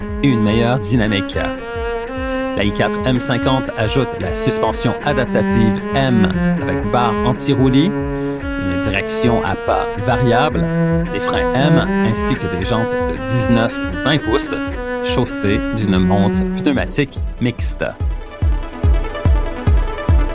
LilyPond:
\new Staff \with { instrumentName = "cello" } { \time 4/4 \tempo 4 = 114 gis2 cis'8 c'8 ais4 | c'4 gis4 cis'4 ais4 | a4 ais8 gis8 g4 gis8 fis8 | f8 cis8 gis4 cis2 |
cis'4 a4 ais4 b4 | e4 b4 e8 g8 gis8 ais8 | b4 c'4 cis'8 d'8 dis'8 cis'8 | b4 cis'4 fis2 | }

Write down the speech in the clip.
et une meilleure dynamique. La i4 M50 ajoute la suspension adaptative M avec barre anti-roulis, une direction à pas variable, des freins M ainsi que des jantes de 19 ou 20 pouces chaussées d'une monte pneumatique mixte.